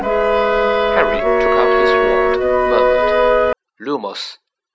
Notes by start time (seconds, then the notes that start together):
0.00 G#3 G#4 B4 E5
1.18 A#3 F#4 C#5
2.37 B3 B4 D#5
2.97 G#4